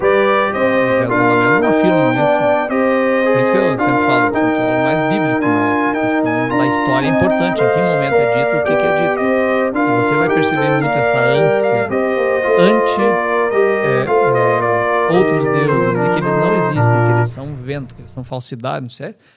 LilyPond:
<<
  \new Staff \with { instrumentName = "trumpet" } { \time 4/4 \tempo 4 = 111 d''4 dis''4 f''4 g''4~ | g''4 dis''2 f''4 | g''2 gis''4 g''8 gis''8 | ais''4 gis''8 g''8 f''2 |
g''4 dis''4 f''4 g''4 | f''4 g''8 f''8 dis''2 | d''4 dis''4 f''8 dis''8 d''4 | dis''8 d''8 c''8 ais'8 c''4 ais'4 | }
  \new Staff \with { instrumentName = "horn" } { \time 4/4 b'4 c''4 ais'4. c''8 | d''4 c''2 ais'4~ | ais'1~ | ais'4 dis''2 d''4~ |
d''4 c''4 ais'4. c''8 | d''2 c''2 | ais'2 c''4 ais'4~ | ais'2 a'4 f'4 | }
  \new Staff \with { instrumentName = "trombone" } { \time 4/4 g'2 f'4 dis'4 | d'4 g'4 gis'4 f'4 | dis'2 f'4 dis'4 | f'4 dis'4 c''4 ais'4 |
g'2 f'4 g'8 a'8 | ais'2 g'4 f'4~ | f'4 g'4 f'2 | g'4 c'8 d'8 dis'4 d'4 | }
  \new Staff \with { instrumentName = "tuba" } { \time 4/4 g4 c'4 d'4 dis'4 | b4 c'2 d'4 | dis'2 d'4 dis'4 | d'4 c'4 a4 ais4 |
b4 c'4 d'4 dis'4 | ais4 g4 c'8 ais8 a4 | ais4 g4 a4 ais4 | dis4 f2 ais,4 | }
>>